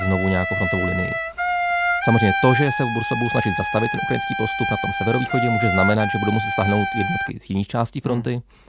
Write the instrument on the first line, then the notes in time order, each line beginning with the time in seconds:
trumpet
0.00 E5
1.37 F5
2.01 G5
2.65 G#5
3.97 G5
5.29 F5
5.98 G5